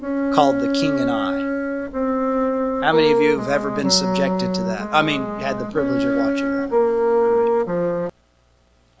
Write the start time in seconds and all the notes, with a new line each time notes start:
0.00 C#4
1.92 C4
2.90 A#3
3.35 G#3
3.82 F#3
4.77 G#3
5.72 C#4
6.70 A#3
7.66 F3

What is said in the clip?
called The King and I. How many of you have ever been subjected to that? I mean, you had the privilege of watching that. All right.